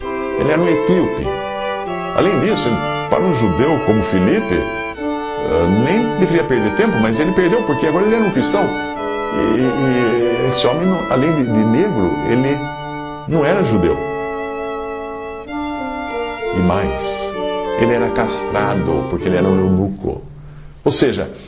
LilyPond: <<
  \new Staff \with { instrumentName = "violin" } { \time 4/4 \tempo 4 = 97 c''2 d''4 e''4 | f''4 e''2 g''4 | fis''2~ fis''8 g''4 a''8~ | a''4 g''8 fis''4 e''4 fis''8~ |
fis''8 d''4 e''4 fis''4.~ | fis''4. e''2~ e''8~ | e''4 f''2 dis''8 d''8~ | d''8 c''8 ais'2 a'4 | }
  \new Staff \with { instrumentName = "violin" } { \time 4/4 g'4 a'4 b'4 cis''4 | d''4 cis''2. | a'2~ a'8 ais'4 a'8~ | a'2~ a'8 b'4 cis''8~ |
cis''8 b'4 a'2~ a'8~ | a'1~ | a'2 ais'2 | a'4 g'2 fis'4 | }
  \new Staff \with { instrumentName = "saxophone" } { \time 4/4 e'2 g'2 | a'2. e'4 | d'2.~ d'8 e'8~ | e'4. d'2 cis'8~ |
cis'8 fis'4 e'4 d'4.~ | d'4. cis'2~ cis'8~ | cis'4 d'4. f'8 g'4 | d'2 dis'8 c'8 a4 | }
  \new Staff \with { instrumentName = "tuba" } { \time 4/4 c'8 b8 a4 g4 f8 e8 | d4 a2. | d'4. d4 g4 cis'8~ | cis'4. d'4 gis4 ais8~ |
ais8 b4 cis'4 d'4 d8~ | d4. a2~ a8~ | a4 d'8 c'8 ais8 a8 g4 | fis4 g4 c4 d4 | }
>>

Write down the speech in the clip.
Ele era um etíope. Além disso, para um judeu como Filipe, uh, nem deveria perder tempo, mas ele perdeu, porque agora ele era um cristão. E, e esse homem, não, além de, de negro, ele não era judeu. E mais, ele era castrado, porque ele era um eunuco. Ou seja,